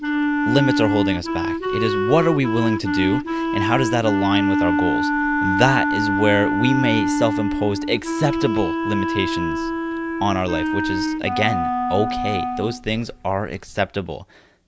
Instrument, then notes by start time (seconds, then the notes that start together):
clarinet
0.00 D4
1.23 E4
1.60 F#4
2.40 E4
2.82 D4
3.23 E4
4.01 D4
8.03 E4
10.44 D#4
11.21 B3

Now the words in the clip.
limits are holding us back. It is what are we willing to do and how does that align with our goals? That is where we may self impose acceptable limitations on our life, which is, again, okay. Those things are acceptable.